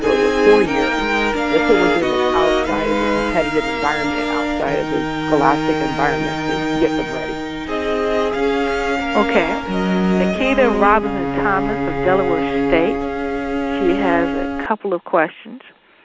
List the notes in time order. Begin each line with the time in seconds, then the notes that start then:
0.00 C4 D#4 G#4 G#5
0.65 A#3 A#4 G5
1.00 G#3
1.34 A#3 D4 F5
1.68 G#4
1.98 B3 D#4 F#4 D#5
2.33 A#3
2.64 G#3 B4 F5
3.34 A#3 A#4
4.02 D4
4.66 D#3 D#4 G5
7.65 C4 G#4 D#5
8.32 C#4 F5
8.99 A#3 A#4
9.67 F#3 D#5
10.34 G#3 C4 G#4
11.00 C#3 C#4 F5
13.00 C#4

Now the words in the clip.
go to a four year. That's what we're doing that's outside of the competitive environment and outside of the scholastic environment to get them ready. Okay. Nikita Robinson Thomas of Delaware State. She has a couple of questions.